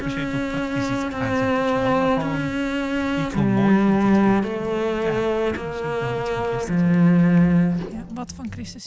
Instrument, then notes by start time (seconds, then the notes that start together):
cello
0.00 C#4
1.11 C4
2.21 C#4
3.33 G3
4.43 A3
5.56 A#3
6.68 F3